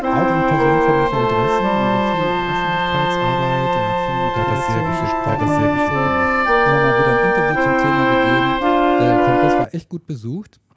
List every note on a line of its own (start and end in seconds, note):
0.00 0.54 C4
0.00 1.06 E4
0.00 5.38 C5
0.00 1.10 G5
0.57 1.10 A#3
1.06 1.62 A3
1.06 7.49 F4
1.06 6.45 A5
1.62 2.15 G3
2.17 4.31 F3
4.32 4.83 F4
4.83 5.37 E4
5.37 5.91 D4
5.37 7.53 D5
5.93 6.46 C4
6.45 7.53 A#3
6.45 8.59 G5
7.52 8.59 C4
7.52 8.59 E4
7.52 9.15 C5
8.59 9.65 D4
8.59 9.65 F4
8.59 9.65 F5
9.15 9.65 B4